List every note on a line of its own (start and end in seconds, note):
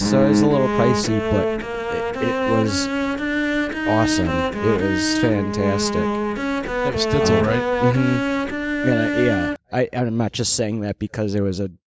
0.00 0.50 G#2
0.50 1.03 G#3
1.06 1.60 A3
1.61 2.14 A#3
2.14 2.66 C4
2.66 3.18 C#4
3.18 3.71 D4
3.72 4.26 D#4
4.26 4.52 C4
4.53 4.79 G#3
4.79 5.32 D#4
5.32 6.36 G#3
6.36 6.63 C#4
6.66 6.92 B3
6.92 7.44 A3
7.44 7.95 B3
7.95 8.48 C#4
8.50 9.56 D4